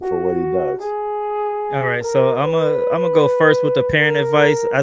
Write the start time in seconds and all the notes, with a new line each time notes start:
0.01 F#4
0.79 G#4
2.00 A#4
2.43 B4
3.98 A#4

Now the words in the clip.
for what he does. All right, so I'm a I'm gonna go first with the parent advice. I